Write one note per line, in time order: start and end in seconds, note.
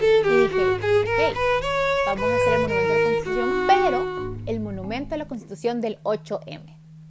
0.00 0.23 A4
0.23 0.50 G4
0.51 0.78 F#4
0.81 1.05 G#4
1.05 1.32 A#4
1.35 1.61 B4
1.61 2.16 C#5
2.17 2.67 B4
2.67 3.22 A#4
3.25 4.34 F#4